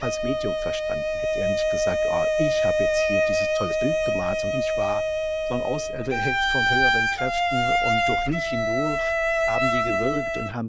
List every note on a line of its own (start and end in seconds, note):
0.00 6.10 D#5
6.10 7.17 G5
7.17 8.28 F5
8.32 10.53 E5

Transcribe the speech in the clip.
als Medium verstanden. Hätte er nicht gesagt, oh, ich habe jetzt hier dieses tolles Bild gemalt und ich war sondern auserwählt von höheren Kräften und durch mich hindurch haben die gewirkt und haben